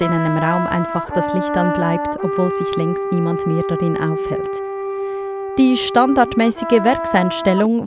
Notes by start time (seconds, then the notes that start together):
0.00 E4
1.09 D4
2.18 G4
6.55 E4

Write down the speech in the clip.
in einem Raum einfach das Licht anbleibt, obwohl sich längst niemand mehr darin aufhält. Die standardmäßige Werkseinstellung